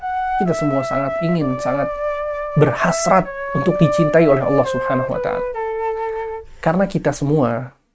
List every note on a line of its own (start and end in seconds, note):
0.00 0.45 F#5
0.45 1.38 E5
1.39 2.77 D5
2.77 3.23 E5
3.25 3.68 C#5
3.68 4.15 D5
4.18 4.40 E5
4.40 4.63 D5
4.63 5.10 C5
5.12 5.53 B4
5.53 6.46 A4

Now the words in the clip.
Kita semua sangat ingin, sangat berhasrat untuk dicintai oleh Allah Subhanahu wa taala. Karena kita semua